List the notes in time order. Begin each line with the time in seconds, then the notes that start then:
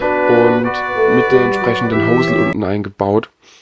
0.00 B3 D4 F#4 B4
0.63 F#4 B4 D5
0.95 A3
1.29 G3
1.60 F#3
1.91 E3 G4 E5
2.24 C#5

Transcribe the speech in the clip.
und mit der entsprechenden Hosel unten eingebaut,